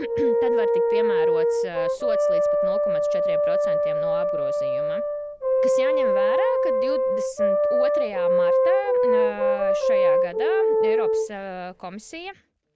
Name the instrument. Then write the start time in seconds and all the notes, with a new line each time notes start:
horn
0.00 A#4
1.73 C5
2.00 D5
5.41 C5
7.37 D5
8.12 C5
8.84 B4
9.37 C5
9.57 D5
9.81 C5
10.32 A4